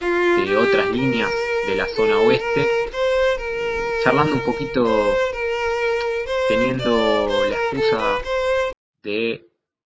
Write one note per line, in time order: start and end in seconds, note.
0.01 0.45 F4
0.45 0.94 G4
0.97 1.93 A#4
1.95 2.39 A4
2.39 2.87 A#4
2.92 3.37 C5
3.37 4.82 A#4
4.85 5.32 C5
5.32 6.26 A#4
6.26 6.74 C5
6.79 7.27 D5
7.28 7.50 C5
7.50 7.75 A#4
7.76 7.98 A4
7.98 8.22 B4
8.24 8.72 C5